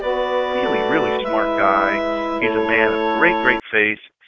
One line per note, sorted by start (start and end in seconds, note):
0.00 0.62 B3
0.00 1.22 F#4
0.00 2.41 B4
0.00 1.20 D5
0.62 1.21 A3
1.21 2.40 G#3
1.21 3.60 E4
1.21 2.41 E5
2.40 3.60 A3
2.40 3.60 A4
2.40 3.60 C#5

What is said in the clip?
really, really smart guy. He's a man of great, great faith,